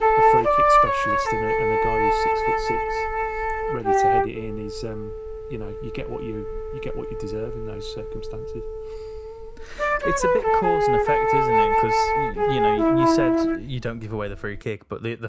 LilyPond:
\new Staff \with { instrumentName = "flute" } { \time 4/4 \tempo 4 = 141 a'4 d''4 cis''4 a'4~ | a'1~ | a'4 g'4 a'2~ | a'1~ |
a'1~ | a'2. d''8 cis''8 | b'8 a'8 gis'4 a'2~ | a'4 gis'4 e'2 | }